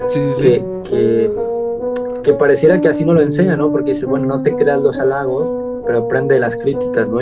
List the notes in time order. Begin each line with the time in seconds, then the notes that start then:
0.00 B3
0.42 F#3
0.90 G#3
1.36 A#3
1.79 B3
2.26 C#4
2.67 D4
3.14 D3
3.56 D4
4.06 C4
4.47 B3
4.94 C#4
5.37 B3
5.82 A#3
6.73 B3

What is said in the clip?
Sí, sí, que, que, que, pareciera que así no lo enseña, ¿no? Porque dice, bueno, no te creas los halagos, pero aprende las críticas, ¿no?